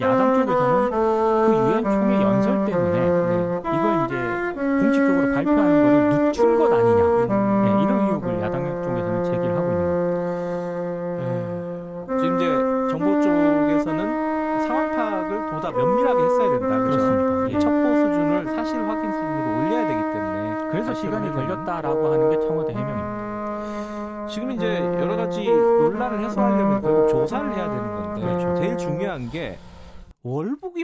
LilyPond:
\new Staff \with { instrumentName = "bassoon" } { \time 4/4 \tempo 4 = 66 c'8 b8 a4 g4 f4 | e'8 f'8 cis'4 d'4 ais4 | g4 f2.~ | f4~ f16 c'4 d'4 dis'8.~ |
dis'4~ dis'16 b4 c'4 d'8.~ | d'16 dis'2.~ dis'8. | dis4 gis2 f4 | ais8 gis8 g8 dis8 gis4 f4 | }